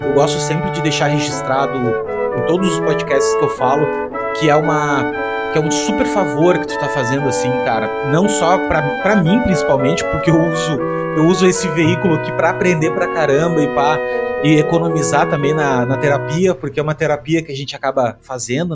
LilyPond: <<
  \new Staff \with { instrumentName = "trumpet" } { \time 4/4 \tempo 4 = 117 fis''1 | e''8 d''8 cis''8 d''8 cis''4 b'4 | e''4 fis''4 g''4 fis''4~ | fis''8 g''8 a''4 g''2 |
fis''4 g''4 fis''4 e''4 | d''4 cis''4. b'4.~ | b'4 cis''4 dis''2~ | dis''4 cis''4. b'4. | }
  \new Staff \with { instrumentName = "horn" } { \time 4/4 a'2. d''8 cis''8 | b'8 a'8 gis'4 a'4 gis'4 | a'1~ | a'2 b'4 a'4~ |
a'4 b'8 cis''8 d''4. cis''8~ | cis''8 b'4. ais'4 fis'4~ | fis'1 | gis'2 fis'2 | }
  \new Staff \with { instrumentName = "trombone" } { \time 4/4 d'2~ d'8 e'8 fis'4 | b4 e'2 d'4 | e'4 d'4 e'4 d'4~ | d'4 e'4 d'4 e'4 |
d'4. e'8 d'8 cis'8 b8 cis'8 | d'8 fis'8 g'4 fis'8 e'8 dis'4~ | dis'4 cis'4 b2~ | b2 ais4 dis'4 | }
  \new Staff \with { instrumentName = "tuba" } { \time 4/4 d2 d'8 cis'8 b8 a8 | gis8 fis8 e4 a4 b4 | cis'4 d'4 cis'4 d'4~ | d'4 cis'4 b4 cis'4 |
d'4 b8 cis'8 b8 a8 gis8 ais8 | b4 e4 fis4 b,4~ | b,4 ais4 b4. ais8 | gis8 fis8 e4 fis4 b,4 | }
>>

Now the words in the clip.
Eu gosto sempre de deixar registrado em todos os podcasts que eu falo que é uma que é um super favor que tu tá fazendo assim, cara. Não só para mim, principalmente, porque eu uso eu uso esse veículo aqui para aprender pra caramba e para e economizar também na, na terapia, porque é uma terapia que a gente acaba fazendo,